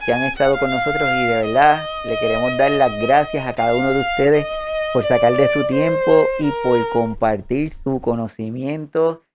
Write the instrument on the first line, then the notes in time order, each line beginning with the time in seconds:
violin
0.00 G#5
0.36 F#5
0.53 F5
1.42 D#5
3.57 F5
4.33 D#5
5.03 D5
5.71 C5
6.42 A#4